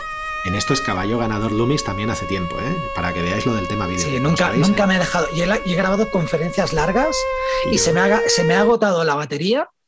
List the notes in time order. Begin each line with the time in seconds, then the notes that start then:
0.00 D#5
0.96 C#5
6.80 C5
7.75 A#4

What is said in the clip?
En esto es caballo ganador Lumix también hace tiempo, ¿eh? para que veáis lo del tema vídeo. Sí, nunca, nunca ¿eh? me he dejado. Y he, grabado conferencias largas y, se, me ha, se me ha agotado la batería.